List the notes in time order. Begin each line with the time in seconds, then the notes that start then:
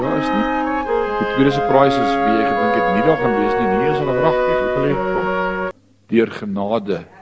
0.00 C4 D#4 D#5 G#5
0.64 C#5
0.84 A#3 G#4 C5
1.05 G#3
1.49 F5
1.68 C#4 C#5
2.54 B3
3.17 A#3 F#4 F#5
4.00 B3 B4 D#5
4.87 F#3 A#4 C#5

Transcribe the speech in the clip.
daar is nie Die tweede surprise is wie jy gedink het nie daar gaan wees nie en hier is hulle wragties. Hoe het hulle gekom? Deur genade.